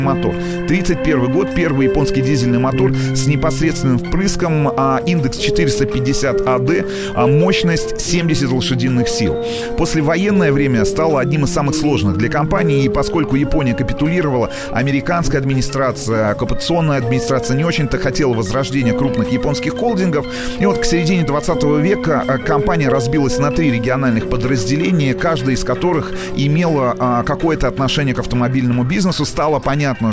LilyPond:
\new Staff \with { instrumentName = "tuba" } { \time 4/4 \tempo 4 = 67 f4 c'4 g4 c4 | f4 ais4 gis4 g4 | a4 f4 ais4. gis8 | g8 f8 dis4 gis4 cis'4~ |
cis'4 cis4 cis'4 ais4 | fis4 b2 ais4 | b4 gis8 ais8 b4 fis4~ | fis1 | }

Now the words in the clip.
мотор. 31 год, первый японский дизельный мотор с непосредственным впрыском, а, индекс 450 АД, а, мощность 70 лошадиных сил. После военное время стало одним из самых сложных для компании, и поскольку Япония капитулировала, американская администрация, оккупационная администрация не очень-то хотела возрождения крупных японских холдингов, и вот к середине 20 века а, компания разбилась на три региональных подразделения, каждая из которых имела а, какое-то отношение отношение к автомобильному бизнесу. Стало понятно,